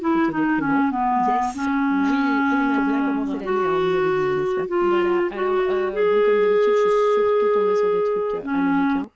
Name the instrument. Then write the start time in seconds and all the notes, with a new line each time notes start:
clarinet
0.00 E4
0.31 D#4
0.60 C#4
0.91 B3
1.54 C#4
3.43 F#4
4.68 F4
5.34 F#4
5.92 G#4
8.42 C#4